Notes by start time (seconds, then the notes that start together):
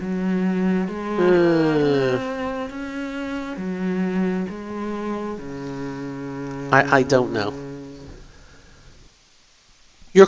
0.00 F#3
0.88 G#3
1.37 A#3
1.80 C4
2.69 C#4
3.56 F#3
4.49 G#3
5.37 C#3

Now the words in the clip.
Uh, I, I don't know. Your